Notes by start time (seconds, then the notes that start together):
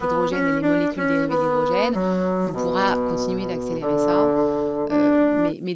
0.00 B3
0.31 C#4
0.61 D4
0.96 C#4
1.29 B3
1.93 F#3
2.52 B2
3.80 D3
4.88 D4